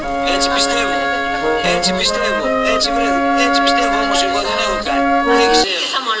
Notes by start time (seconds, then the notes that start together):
0.00 C#3 G#4 C#5 F5
1.40 D#3
1.62 F3
1.84 F#3
2.03 G#3 C5 D#5
2.40 C4 D#5
2.83 C#4 C#5 F5
4.42 G#3 C5 D#5
4.84 C#4 C#5 F5
5.24 A#3 C#4 F#5
5.46 D#4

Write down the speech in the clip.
Έτσι πιστεύω. Έτσι πιστεύω. Έτσι βρέθηκε. Έτσι πιστεύω όμως εγώ δεν έχω κάνει. Δεν ξέρω.